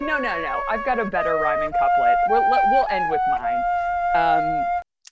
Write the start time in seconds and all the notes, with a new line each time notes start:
0.00 C#5
1.12 D#5
1.71 F5
2.28 G5
2.85 G#5
3.10 F#5
3.41 F5